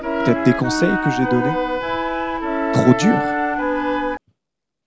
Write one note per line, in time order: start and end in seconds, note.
0.00 0.59 C#4
0.00 0.59 E4
0.00 0.31 A#4
0.00 0.62 E5
0.33 0.63 G#4
0.59 1.78 D#4
0.59 1.20 D#4
0.59 1.22 F#4
0.59 1.80 F#5
1.20 1.80 B3
1.20 2.40 B4
1.80 2.98 E4
1.80 2.40 E4
1.80 2.39 G#5
2.40 2.98 C#4
2.40 3.57 A4
2.40 3.00 E5
2.98 3.58 D4
2.98 4.17 D4
2.98 3.58 F#5
3.57 4.17 B3
3.57 4.16 B4
3.57 4.17 G#5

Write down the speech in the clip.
peut-être des conseils que j'ai donnés, trop durs.